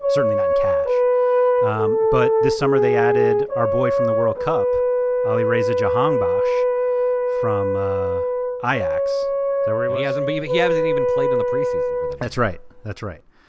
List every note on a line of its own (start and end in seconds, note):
0.00 0.85 C#5
0.85 1.72 B4
1.75 2.58 A4
2.58 3.45 G#4
3.48 4.35 C#5
4.36 8.70 B4
8.72 10.46 C#5
10.46 12.20 B4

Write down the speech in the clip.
Certainly not in cash. Um, but this summer they added our boy from the World Cup, Ali Reza Jahanbakhsh from uh, Ajax. Is that where he was? He hasn't. He hasn't even played in the preseason for them. That's right. That's right.